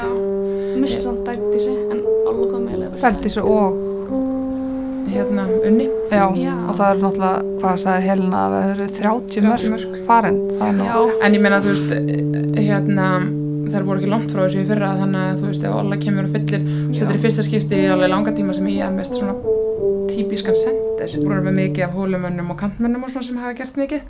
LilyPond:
\new Staff \with { instrumentName = "tuba" } { \time 4/4 \tempo 4 = 88 g2 gis4 a8 g8 | fis4 g4 c'4. b8 | a4 f4 g2~ | g2 fis4 g4 |
a4 d2.~ | d1~ | d2 d'4. cis'8 | b8 a8 g4 a4 d4 | }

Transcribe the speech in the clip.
Já, mista samt Bergdísi, en Olla kom meðlega Bertísu og Hérna, unni. Já, Já. og það er náttúrulega, hvað sagði Helena, að það eru 30 mörg 30 mörg. farin. Það er En ég meina, þú veist, hérna, þær voru ekki langt frá þessu í fyrra, þannig að þú veist, ef Olla kemur og fyllir, þetta er í fyrsta skipti í alveg langa tíma sem ég hef mest svona típiskan sendir. Búin með mikið af hólumönnum og kantmönnum og svona sem hafa gert mikið.